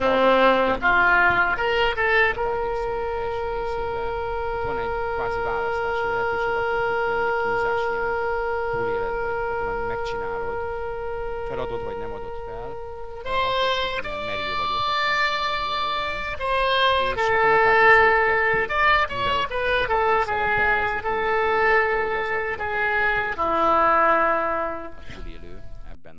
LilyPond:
\new Staff \with { instrumentName = "oboe" } { \time 4/4 \tempo 4 = 77 c'4 f'4 ais'8 a'8 ais'4~ | ais'1~ | ais'1~ | ais'1~ |
ais'4 c''4 d''2~ | d''4 c''4 a'2 | d''8 cis''8 b'8 a'8 gis'4 a'4~ | a'4 gis'4 e'2 | }